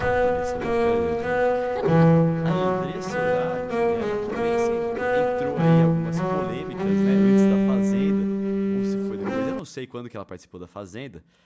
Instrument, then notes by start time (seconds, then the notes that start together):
double bass
0.00 B3
0.63 A#3
1.22 B3
1.87 E3
2.48 F#3
3.10 B3
3.70 A#3
4.00 G#3
4.35 A#3
4.97 B3
5.57 E3
6.17 F#3
6.78 G3
9.28 C4